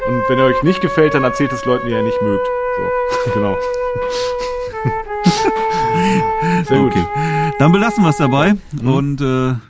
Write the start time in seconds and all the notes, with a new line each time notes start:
0.00 C5
0.64 C#5
1.90 B4
4.72 A4
5.06 G#4
5.36 A4
6.65 G#4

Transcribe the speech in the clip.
Und wenn er euch nicht gefällt, dann erzählt es Leuten, die ihr nicht mögt. So, genau. Sehr gut. Okay. Dann belassen wir es dabei. Mhm. Und äh,